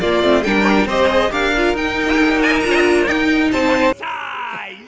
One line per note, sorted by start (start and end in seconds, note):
0.00 0.22 A#3
0.00 0.44 F4
0.00 0.43 D5
0.22 0.44 A3
0.22 0.44 C4
0.43 0.85 G3
0.43 0.88 D4
0.43 0.86 A#4
0.43 0.87 G5
0.85 1.29 C4
0.85 1.10 G4
0.85 1.30 C5
0.85 1.32 D#5
1.10 1.31 G#4
1.31 1.74 D4
1.31 1.53 G4
1.31 3.50 A#4
1.31 1.76 F5
1.56 1.76 F4
1.74 2.61 D#4
1.74 2.64 D#4
1.74 2.42 G5
2.42 2.59 G#5
2.59 3.08 D4
2.59 3.07 F4
2.59 3.03 A#5
3.07 3.93 D#4
3.07 3.52 D#4
3.07 3.51 G5
3.51 3.93 C4
3.51 3.93 C5
3.51 3.93 A5